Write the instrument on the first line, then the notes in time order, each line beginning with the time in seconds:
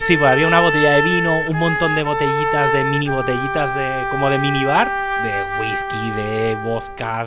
oboe
0.00 A4
1.52 G#4
2.03 A4
3.05 G4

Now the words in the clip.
sí, pues había una botella de vino, un montón de botellitas, de mini botellitas de como de minibar, de whisky, de vodka,